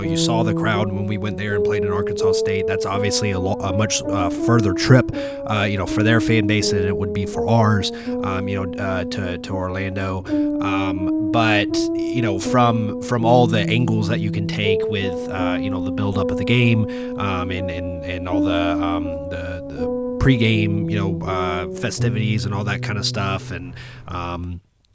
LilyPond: \new Staff \with { instrumentName = "tuba" } { \time 4/4 \tempo 4 = 82 e4 fis4 gis4 a4 | b4 cis'8 d'8 e'4 cis'4 | dis'4 gis4 ais4 b4~ | b4 cis'4 d'4 dis'4 |
e'4 b4 e2 | a8 b8 c'4 b2 | cis'4 d'4 cis'4 b4 | e4 fis4 b,2 | }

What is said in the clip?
you saw the crowd when we went there and played in Arkansas State. That's obviously a, lo- a much uh, further trip, uh, you know, for their fan base than it would be for ours, um, you know, uh, to to Orlando. Um, but you know, from from all the angles that you can take with, uh, you know, the build up of the game, um, and and and all the um the the pregame, you know, uh, festivities and all that kind of stuff, and um,